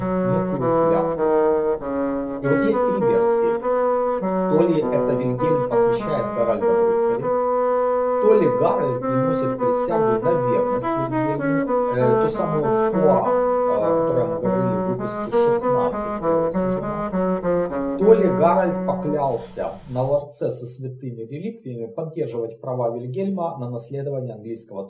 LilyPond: \new Staff \with { instrumentName = "bassoon" } { \time 4/4 \tempo 4 = 100 fis4 e4 dis4 cis4 | cis'8 b8 ais4 b4 fis4 | b,4 b8 ais8 gis4 ais4 | b2. c'4 |
b8 a8 b4 e'8 dis'8 cis'8 b8 | a8 gis8 a8 fis8 b4 e4 | fis4 gis8 ais8 b8 gis8 e8 fis8 | gis8 fis8 f8 cis8 fis2 | }